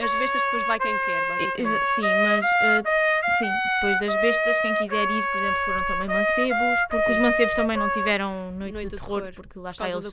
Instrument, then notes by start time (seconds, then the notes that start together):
trumpet
0.00 C#5
0.79 C5
1.64 C#5
2.02 D#5
2.41 F5
2.84 D#5
3.22 F5
3.42 F#5
4.07 D#5
4.89 C#5
6.07 D#5
6.49 F5
6.90 D#5
7.74 C#5